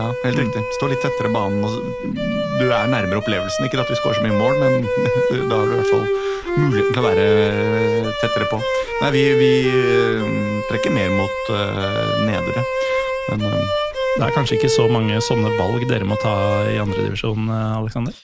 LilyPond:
\new Staff \with { instrumentName = "violin" } { \time 4/4 \tempo 4 = 112 b'1 | d''2 dis''4 d''4 | c''4 b'4 g'2 | f'8 g'8 a'4 ais'4 d''4 |
c''8 ais'8 a'4 g'4 c''4~ | c''2 d''4 c''4~ | c''4 d''4 c''8 ais'8 a'4 | ais'2 c''4. ais'8 | }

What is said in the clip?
Ja, helt riktig. Stå litt tettere banen. Og du er nærmere opplevelsen. Ikke at vi skårer så mye mål, men da har du i hvert fall muligheten til å være eh, tettere på. Nei, vi, vi eh, trekker mer mot uh, nedre, men eh, Det er kanskje ikke så mange sånne valg dere må ta i andredivisjon, Aleksander?